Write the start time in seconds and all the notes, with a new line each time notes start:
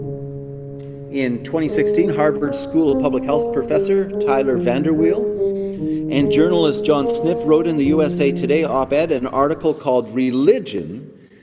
0.00 C#3
1.68 G#3
2.44 C#4
2.90 C4
3.30 A#3
3.70 G3
4.11 G#3
4.51 F3
4.95 G#3
5.36 G3
5.77 D#3
6.20 G#3
7.01 A#3
7.84 F3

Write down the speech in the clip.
In 2016, Harvard School of Public Health professor Tyler VanderWeele and journalist John Siniff wrote in the USA Today op ed an article called Religion